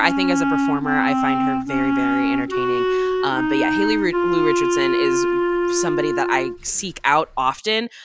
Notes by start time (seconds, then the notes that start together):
0.00 C#4
0.82 C4
1.65 C#4
2.47 F#4
3.31 D#4
4.09 F4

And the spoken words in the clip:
I think as a performer, I find her very very entertaining. Um, but yeah, Haley Ru- Lu Richardson is somebody that I seek out often.